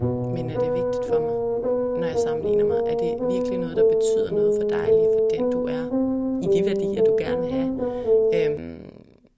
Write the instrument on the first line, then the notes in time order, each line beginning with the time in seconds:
tuba
0.00 B2
0.55 B3
1.08 A#3
1.62 B3
2.13 A#3
2.43 G#3
2.69 A#3
3.18 B3
3.74 A3
4.30 G#3
4.84 A3
5.37 B3
5.90 C4
6.44 G3
6.96 A3
7.26 B3
7.50 C4
7.78 B3
8.04 A3